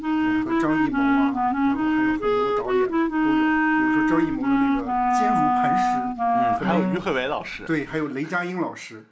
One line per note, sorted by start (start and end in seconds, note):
0.00 0.44 D#4
0.45 0.65 E4
0.65 0.87 D#4
0.89 1.32 C#4
1.32 1.52 B3
1.52 1.74 C#4
1.74 2.18 D#4
2.18 2.62 G#4
2.65 2.86 F#4
2.88 3.09 E4
3.09 4.38 D#4
4.38 4.81 C#4
4.84 6.15 B3
6.16 6.59 A#3
6.60 7.03 F#3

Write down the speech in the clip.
对，和张艺谋啊，然后还有很多导演都有。比如说张艺谋的那个坚如磐石，嗯，还有于和伟老师，对，还有雷佳音老师。